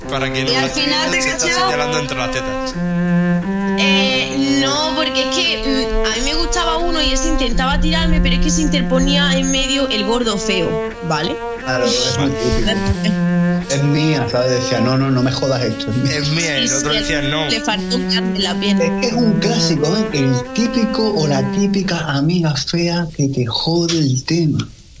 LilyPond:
\new Staff \with { instrumentName = "cello" } { \time 4/4 \tempo 4 = 88 c4 c'4 b4 c'4 | f4 g4 c4 c'4 | a4 ais4 c'4 f4~ | f2 c'4 a4 |
ais4 c'8 ais8 a8 g8 f4 | ais4 c'4 cis'2 | d'2 fis4 g4 | e4 a8 b8 c'4 g4 | }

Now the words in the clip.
Para que no Y al final te se está señalando entre las tetas. Eh, no, porque es que mm, a mí me gustaba uno y ese intentaba tirarme, pero es que se interponía en medio el gordo feo, ¿vale? Claro, es muy típico. Es mía, ¿sabes? Decía, no, no, no me jodas esto. Es, mía. Es mía, el Y otro decía no. Le faltó mirarme la pierna. Es que es un clásico, ¿eh? El típico o la típica amiga fea que te jode el tema.